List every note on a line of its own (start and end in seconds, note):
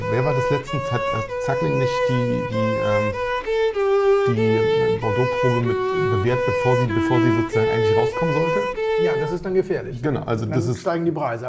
0.00 0.62 B4
0.66 1.28 C#5
1.28 2.50 B4
2.50 3.12 C5
3.12 3.43 B4
3.45 3.73 A4
3.73 4.36 G4
4.36 4.98 A4
5.00 5.62 B4
5.64 6.26 F#4
6.27 6.88 B4
6.88 7.50 E4
7.51 8.12 A4
8.12 8.74 B4
8.75 9.38 A4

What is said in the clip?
Wer war das letztens? Hat Zackling nicht die, die, ähm, die Bordeaux-Probe mit bewertet, bevor sie, bevor sie sozusagen eigentlich rauskommen sollte? Ja, das ist dann gefährlich. Genau, also dann das ist steigen die Preise.